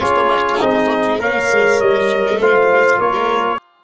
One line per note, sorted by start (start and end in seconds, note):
0.00 0.59 C#4
0.00 0.59 F4
0.00 1.19 G#4
0.00 0.60 C#5
0.59 1.21 C4
0.59 1.19 D#4
0.59 1.20 D#5
1.19 1.51 A#3
1.19 2.39 A#4
1.19 2.40 C#5
1.19 1.80 F5
1.51 1.80 G#3
1.80 2.39 G3
1.80 2.40 D#5
2.39 2.99 A3
2.39 3.58 F4
2.39 2.98 C5
2.39 3.00 F5
2.98 3.58 A#3
2.98 3.58 A#4
2.98 3.58 C#5